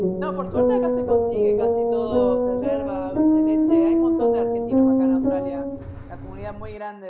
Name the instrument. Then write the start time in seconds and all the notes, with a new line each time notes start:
tuba
0.00 F#3
0.54 B3
1.07 A#3
1.33 G#3
1.57 A#3
2.11 B3
2.62 C#4
3.15 D#4
3.68 E4
4.19 A#3
4.70 C4
5.24 C#4